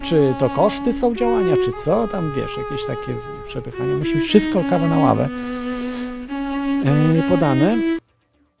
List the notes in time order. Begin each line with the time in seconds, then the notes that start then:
0.00 C#4
1.15 F#4
1.72 G#4
3.73 F#4
4.02 E4
4.29 D#4
4.58 C#4
5.14 B3
6.28 C#4
6.86 B3
7.14 C#4
7.41 D#4
7.72 E4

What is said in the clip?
czy to koszty są działania, czy co, tam wiesz, jakieś takie przepychania. Musi być wszystko kawa na ławę y, podane.